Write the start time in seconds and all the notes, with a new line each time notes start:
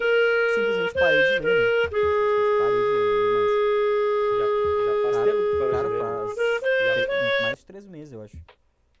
0.00 A#4
0.94 C5
1.42 A#4
1.91 G#4
6.37 A#4
6.61 C5
7.08 C#5